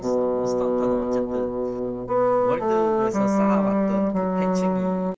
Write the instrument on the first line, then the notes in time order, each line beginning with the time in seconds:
bassoon
0.00 B2
2.07 B3
2.59 A3
3.12 G3
4.12 F#3